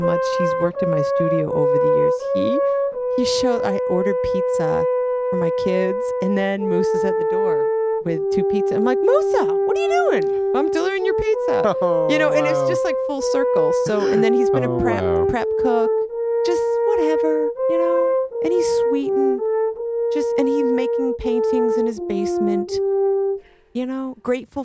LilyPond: \new Staff \with { instrumentName = "horn" } { \time 4/4 \tempo 4 = 82 c''4 cis''4 b'4 cis''4 | b'1~ | b'4 a'2 g'4~ | g'2. a'8 b'8 |
c''2 b'4 g'4 | f'8 g'8 a'4 ais'2 | c''4 ais'4 g'8 a'8 ais'4~ | ais'4 a'4 f'4 g'4 | }